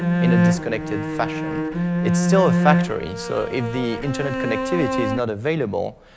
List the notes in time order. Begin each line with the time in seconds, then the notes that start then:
0.00 F3
0.56 D#3
1.74 F3
2.87 A#3
4.03 C4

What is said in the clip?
in a disconnected fashion. It's still a factory, so if the internet connectivity is not available,